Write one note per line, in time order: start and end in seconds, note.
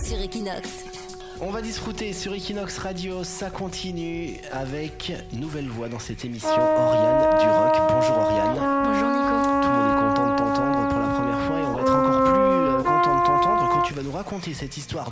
0.00 6.43 F#4
6.43 8.56 D#4
8.56 11.78 C#4
11.79 12.84 C4
12.84 13.91 F4